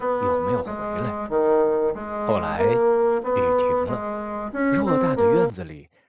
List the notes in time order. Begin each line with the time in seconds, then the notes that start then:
0.00 B3
0.66 G#3
1.29 D#3
1.94 G#3
2.57 A#3
3.23 B3
3.86 G#3
4.52 C#4
4.85 C4
5.16 A#3